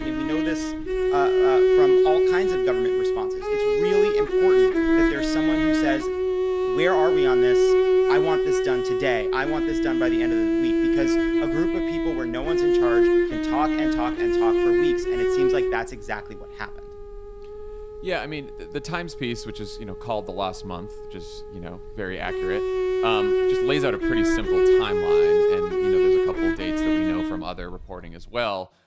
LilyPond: \new Staff \with { instrumentName = "viola" } { \time 4/4 \tempo 4 = 70 dis'4 fis'2. | gis'4 fis'8 e'8 dis'4 fis'4~ | fis'2. e'4~ | e'2~ e'8 f'4 dis'8~ |
dis'8 f'4 fis'4 gis'4.~ | gis'1~ | gis'2 fis'2 | e'8 fis'8 gis'4 fis'8. e'16 dis'4 | }